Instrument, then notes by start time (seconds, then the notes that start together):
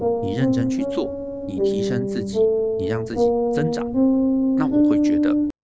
tuba
0.00 A#3
0.39 C4
0.78 C#4
1.57 G3
2.33 A3
3.15 A#3
3.94 C4
4.70 D4